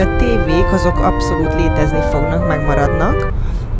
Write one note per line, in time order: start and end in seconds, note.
0.00 0.48 E4
0.00 0.47 G4
0.00 0.97 C5
0.00 0.46 G5
0.46 1.41 F4
0.46 0.93 F4
0.46 0.94 A5
0.93 1.40 D4
0.93 1.67 A#4
0.93 1.43 A#5
1.41 1.88 D#4
1.41 1.90 D#4
1.41 2.11 G5
1.67 1.89 C5
1.89 2.39 B3
1.89 2.37 D4
1.89 2.60 D5
2.11 2.35 F5
2.39 2.62 C4
2.39 2.85 D#5
2.60 2.83 G#3
2.60 2.82 D#4
2.60 3.07 C5
2.82 3.07 F3
2.82 3.06 G#4
2.82 3.30 D5
3.07 3.30 G3
3.07 3.30 G4
3.07 3.30 B4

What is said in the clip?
a tévék azok abszolút létezni fognak, megmaradnak.